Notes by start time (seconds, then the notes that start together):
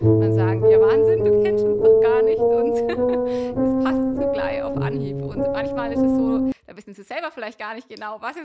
0.01 A2
0.60 A3
1.18 G#3
1.80 A3
2.38 A#3
2.96 B3
3.56 C4
4.16 C#4
4.75 C#3
5.37 C#4
5.95 C4